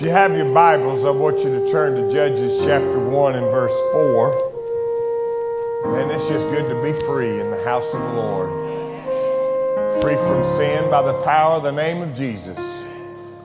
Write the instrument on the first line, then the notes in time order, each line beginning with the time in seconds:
horn
0.00 G4
3.38 C5
4.53 A#4
9.04 C5